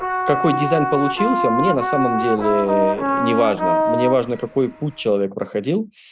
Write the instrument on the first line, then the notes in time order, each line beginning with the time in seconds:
trombone
0.00 F#4
1.17 F4
1.77 F#4
2.40 E4
2.67 D#4
2.97 C#4
3.58 D#4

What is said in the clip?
Какой дизайн получился, мне на самом деле не важно. Мне важно, какой путь человек проходил.